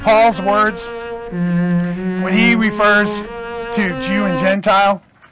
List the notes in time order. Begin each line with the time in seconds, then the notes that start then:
0.00 C#4
0.33 C4
0.66 A#3
1.31 F3
1.95 F#3
2.60 G#3
3.24 A#3
3.89 C4